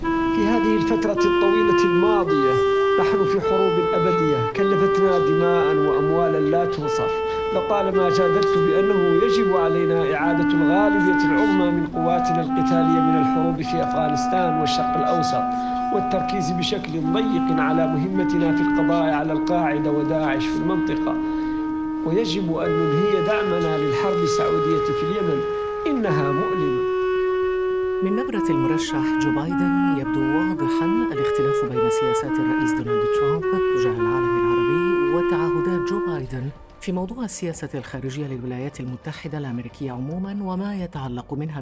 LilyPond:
\new Staff \with { instrumentName = "clarinet" } { \time 4/4 \tempo 4 = 53 e'4 f'4 g'4 a'4 | g'2 a'4 g'4~ | g'4 d'4. b8 c'4 | b2. c'4 |
d'4 dis'2. | gis'2. fis'4~ | fis'4 e'8 dis'8 cis'8 dis'8 e'8 gis'8 | a'8 dis'8 gis'8 fis'8 f'2 | }